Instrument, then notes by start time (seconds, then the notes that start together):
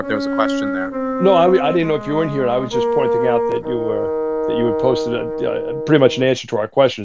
bassoon
0.00 C#4
0.90 C4
1.81 G#3
2.70 A#3
3.62 D#3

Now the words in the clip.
if there was a question there. No, I, I didn't know if you were in here, and I was just pointing out that you were that you had posted a, uh, pretty much an answer to our question.